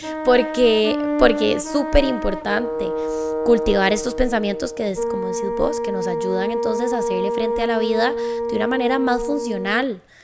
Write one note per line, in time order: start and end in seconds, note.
0.02 0.83 D#4
0.83 1.64 D4
1.64 2.44 D#4
2.44 4.91 D#3
4.95 9.84 A#3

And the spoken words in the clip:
Porque, porque es súper importante. cultivar estos pensamientos que, es, como decís vos, que nos ayudan entonces a hacerle frente a la vida de una manera más funcional,